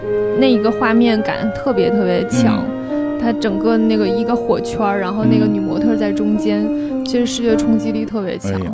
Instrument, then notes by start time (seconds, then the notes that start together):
tuba
0.01 G#3
1.15 C#4
1.73 A#3
2.32 C4
2.88 D4
3.48 D#4
4.04 A#3
5.20 D#4
5.75 D4
6.34 D#4
6.62 D4
6.89 C4
7.48 D4